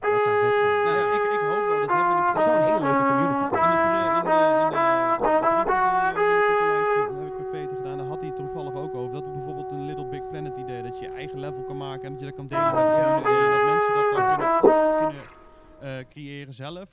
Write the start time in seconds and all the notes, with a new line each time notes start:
0.03 G#4
1.89 F4
2.36 D#4
2.81 C#4
3.54 E4
4.25 D#4
4.73 E4
5.24 D#4
5.43 E4
5.68 F#4
6.16 G#4
7.08 F#4
12.52 E4
12.74 D#4
13.24 G#4
14.15 F#4
14.39 E4
14.65 D#4